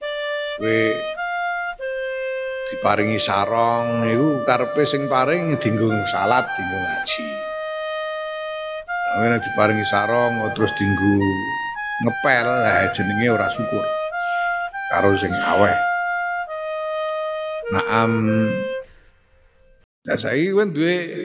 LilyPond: \new Staff \with { instrumentName = "clarinet" } { \time 4/4 \tempo 4 = 102 d''4 dis''4 f''4 c''4~ | c''4 d''2.~ | d''2 f''4 g''4 | dis''2. f''4 |
g''2 gis''4 ais''4 | gis''8 g''8 f''4 g''8 f''8 dis''4 | f''4 g''4 f''2 | dis''2 ais'4 c''4 | }